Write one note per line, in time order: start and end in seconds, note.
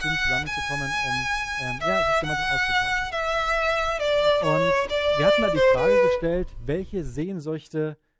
0.00 0.44 F#5
0.46 1.80 G#5
1.80 2.23 E5
2.23 3.11 F#5
3.11 3.99 E5
3.99 4.42 D5
4.42 4.87 C#5
4.89 5.55 D5
5.55 5.77 C5
5.77 6.21 B4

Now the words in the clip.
Zoom zusammenzukommen, um ähm, ja, sich gemeinsam auszutauschen. Und wir hatten da die Frage gestellt, welche Sehnsüchte